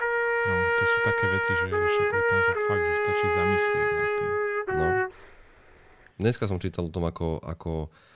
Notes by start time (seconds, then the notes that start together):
0.00 A#4
1.71 G#4
2.12 A#4
2.55 G#4
4.67 F#4